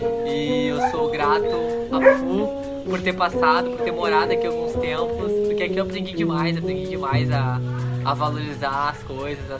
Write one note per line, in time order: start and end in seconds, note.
0.00 0.46 A#3
0.46 0.93 B3
0.96 1.19 A#3
1.20 1.42 G#3
1.42 1.89 A#3
1.90 2.37 C4
2.37 2.84 C#4
2.85 3.32 F#3
3.32 3.78 B3
3.78 4.00 A#3
4.00 4.24 G#3
4.26 4.73 A#3
4.74 4.97 B3
4.97 5.20 A#3
5.20 5.66 G#3
5.66 6.14 F#3
6.14 6.61 E3
6.62 7.09 F#3
7.11 8.53 B2